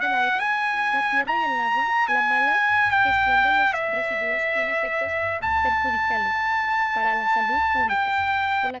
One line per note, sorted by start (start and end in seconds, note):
0.00 0.39 F#5
0.39 1.22 G#5
1.27 2.08 A#5
2.08 2.91 G#5
2.91 3.73 G5
3.73 5.40 E5
5.41 7.89 A5
7.89 8.70 G5